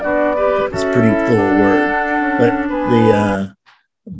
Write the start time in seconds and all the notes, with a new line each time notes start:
0.00 B3 D4 F#4 D5
0.36 G4 B4
0.70 C#4 F#4 A4 E5
1.03 E4
1.31 D4 F#5
2.20 C#4
2.69 B3 B4 G#5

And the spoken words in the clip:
it's a pretty full word but the uh